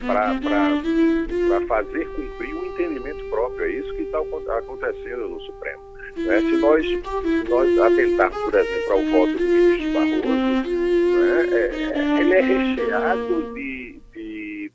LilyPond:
\new Staff \with { instrumentName = "viola" } { \time 4/4 \tempo 4 = 141 b8 c'8 d'4 e'4 f'4 | g'1~ | g'1~ | g'2~ g'8 e'4. |
f'8 g'8 e'8 f'2 gis'8 | ais'4 dis'4 f'4 dis'4 | c'4 f'2~ f'8 dis'8 | d'4 c'4 ais2 | }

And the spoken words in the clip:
para fazer cumprir o um entendimento próprio. É isso que está acontecendo no Supremo. Né? Se, nós, se nós atentarmos, por exemplo, ao voto do ministro Barroso, né? É, é, ele é recheado de, de,